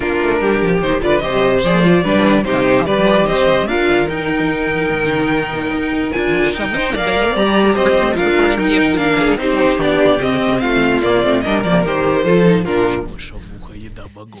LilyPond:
<<
  \new Staff \with { instrumentName = "violin" } { \time 4/4 \tempo 4 = 147 ais'2 c''8 d''8 dis''4 | d''2 c''4 d''4 | dis''4 f''4 g''2~ | g''2. gis''4 |
g''4 f''4 ais''4 dis''4 | f''4 g''4 f''4 c''4 | d''4 dis''4 f''4 d''4 | dis''8 d''8 c''2 ais'4 | }
  \new Staff \with { instrumentName = "violin" } { \time 4/4 f'4 g'4. b'8 c''4~ | c''4 b'4 g'4 b'4 | c''4 ais'2.~ | ais'1~ |
ais'8 c''8 d''2 c''4 | ais'2~ ais'8 gis'8 g'4~ | g'2 f'2 | ais'2 a'4 f'4 | }
  \new Staff \with { instrumentName = "viola" } { \time 4/4 d'2 dis'8 f'8 g'4 | gis'8 f'8 d'4 dis'4 g'4~ | g'4 f'4 dis'2~ | dis'2. f'4 |
dis'4 ais'4 g'2 | f'4 dis'4 d'4 dis'4 | d'4 c'2 ais8 c'8 | d'8 ais8 g'4 f'8 dis'8 d'4 | }
  \new Staff \with { instrumentName = "cello" } { \time 4/4 ais8 a8 g8 f8 dis8 d8 c4 | f4 g4 c4 g4 | c'4 d'4 dis'2 | dis2 dis'4 d'4 |
dis'4 ais4 g4 c'4 | d'4 dis'4 ais4 c'4 | b4 c'4 a4 ais8 a8 | g8 f8 dis4 f4 ais,4 | }
>>